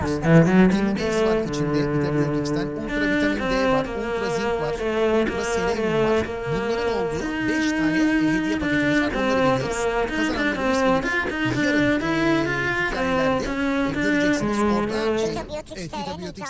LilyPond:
\new Staff \with { instrumentName = "cello" } { \time 4/4 \tempo 4 = 125 d8 e8 fis8 g8 a4 d4~ | d2 d'4 c'4 | ais2 a4 ais4 | a4 ais2 dis'4~ |
dis'2 d'4 c'4 | ais4 dis'8 d'8 c'4 f'8 dis'8 | d'4 e'4 f'4 c'4 | cis'4 d'4 gis4 a4 | }